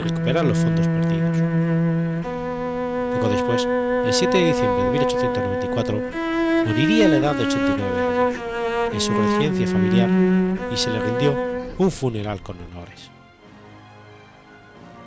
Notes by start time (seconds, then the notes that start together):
0.00 E3
2.22 B3
6.12 E4
6.65 D#4
7.26 C#4
7.79 B3
8.36 A#3
8.91 G#3
9.44 F#3
10.58 B3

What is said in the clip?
recuperar los fondos perdidos. Poco después, el 7 de diciembre de 1894, moriría a la edad de 89 años, en su residencia familiar, y se le rindió un funeral con honores.